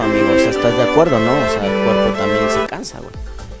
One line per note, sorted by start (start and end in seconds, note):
0.00 0.52 C4
0.00 0.53 E4
0.00 1.05 G4
0.00 0.51 C5
0.51 1.06 B3
0.51 1.05 D4
0.51 1.04 D5
1.05 1.60 A3
1.05 2.39 A4
1.05 1.60 C5
1.05 1.59 E5
1.60 2.14 G3
1.60 2.15 B4
1.60 2.14 D5
2.14 2.66 A3
2.14 2.53 C5
2.14 2.66 E5
2.41 2.66 G4
2.53 2.66 B4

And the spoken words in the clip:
amigo. O sea, ¿estás de acuerdo, no? O sea, el cuerpo también se cansa, güey.